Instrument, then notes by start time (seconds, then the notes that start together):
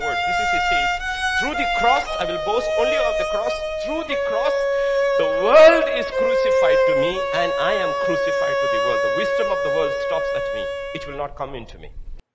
violin
0.00 F5
0.99 F#5
1.53 F5
2.06 D#5
4.08 C#5
6.11 C5
7.13 C#5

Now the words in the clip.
words. This is, he says, through the cross, I will boast only of the cross. Through the cross, the world is crucified to me and I am crucified to the world. The wisdom of the world stops at me. It will not come into me.